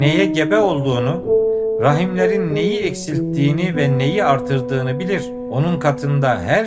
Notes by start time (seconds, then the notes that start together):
0.00 D#4
0.59 C#4
0.91 B3
1.25 A3
1.88 B3
2.16 A3
2.50 G#3
2.81 F#3
3.11 E3
3.73 B3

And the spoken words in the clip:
neye gebe olduğunu, rahimlerin neyi eksilttiğini ve neyi artırdığını bilir. Onun katında her